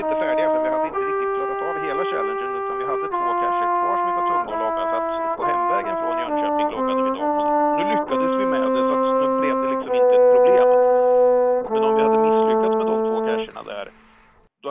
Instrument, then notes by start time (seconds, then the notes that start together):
trombone
0.00 D#4
0.93 G4
3.11 F4
4.49 E4
5.41 F4
5.83 E4
6.27 D4
6.75 C4
7.17 D4
8.08 C4
9.85 B3
11.68 A3